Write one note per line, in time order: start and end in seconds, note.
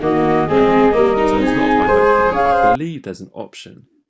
0.00 0.46 D#3
0.00 0.47 A#3
0.00 0.46 F#4
0.00 1.38 D#5
0.48 0.94 G#3
0.48 0.92 C4
0.48 0.93 G#4
0.92 1.38 G3
0.92 1.14 A#3
0.92 1.40 A#4
1.17 1.85 D#4
1.38 1.83 C4
1.38 1.87 G#4
1.38 2.32 G#5
1.87 2.31 G#3
1.87 2.75 G#4
1.87 2.31 C5
2.31 2.75 C#4
2.31 2.52 C#5
2.31 2.75 F5
2.52 2.75 C5